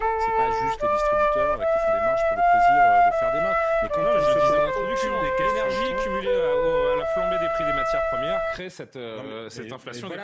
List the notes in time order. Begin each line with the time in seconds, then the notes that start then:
0.00 A4
0.79 D5
1.58 E5
2.36 F5
3.10 E5
3.89 D5
4.66 C5
6.24 B4
7.00 E5